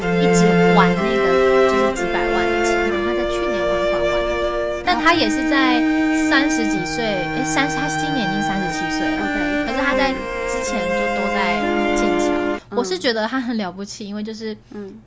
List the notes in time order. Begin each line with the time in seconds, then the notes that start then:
0.00 F3 A4 C5 F5
0.96 C4 G4 E5
1.95 A3 F4 F5
2.90 A#3 A#4 D5
4.84 D#4 G5
6.76 D#3
8.71 D#4
9.21 D4
9.67 C4 C5
10.17 A#3
10.65 G#3 F5
11.60 D4 F4